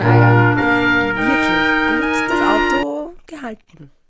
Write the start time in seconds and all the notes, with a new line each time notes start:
0.00 A#2 D4 F4 A#4
0.55 A#3 A#4 F5
1.13 D#4 G5
2.00 G#5
2.27 D4 F4 A#5